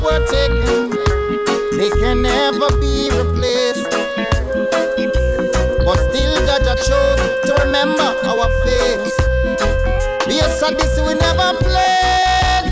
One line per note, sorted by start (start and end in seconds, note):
0.00 0.88 A#4
0.88 3.53 G#4
3.54 4.42 C#5
4.46 11.92 C5